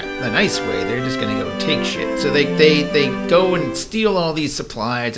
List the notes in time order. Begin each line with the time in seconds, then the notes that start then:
0.00 B3 D4 G4 G5
0.52 F5
0.96 C4 E5
1.44 G3 B3 D5
1.68 F4
1.91 A3 C4 E4 C5
2.19 G3
2.40 F3 A4 D5
2.88 G3 B3 G4
3.35 C3 E4 C5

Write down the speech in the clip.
the nice way. They're just gonna go take shit. So they they they go and steal all these supplies.